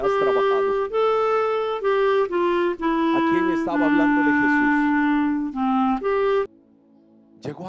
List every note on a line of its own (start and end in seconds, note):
0.01 0.90 G4
0.90 1.81 A4
1.81 2.27 G4
2.28 2.74 F4
2.79 3.70 E4
3.70 5.53 D4
5.53 5.99 C4
6.00 6.46 G4